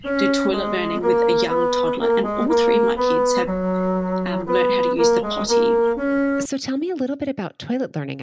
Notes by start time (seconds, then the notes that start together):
0.04 C#4
0.51 G#3
1.02 A#3
1.47 B3
2.00 A#3
2.22 G#3
2.48 A#3
2.96 B3
3.46 F#3
4.46 B3
4.97 A#3
5.21 G#3
5.47 A#3
5.95 C#4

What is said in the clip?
do toilet learning with a young toddler. And all three of my kids have um, learned how to use the potty. So tell me a little bit about toilet learning.